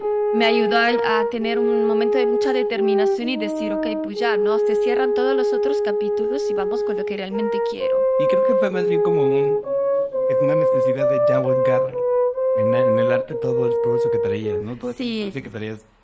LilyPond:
\new Staff \with { instrumentName = "horn" } { \time 4/4 \tempo 4 = 131 gis'2 ais'4 gis'4~ | gis'2 g'4 dis'4~ | dis'4 gis'2.~ | gis'1 |
ais'4 c''2 gis'4~ | gis'4 cis''4 c''2 | d''4 c''4 b'4 c''4~ | c''4 ais'2~ ais'8 gis'8 | }